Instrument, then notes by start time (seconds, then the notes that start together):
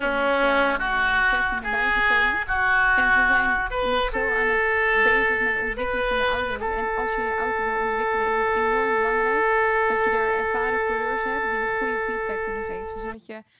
oboe
0.00 C#4
0.78 F#4
1.63 G#4
2.47 F#4
3.70 B4
4.12 A4
5.76 B4
6.59 A4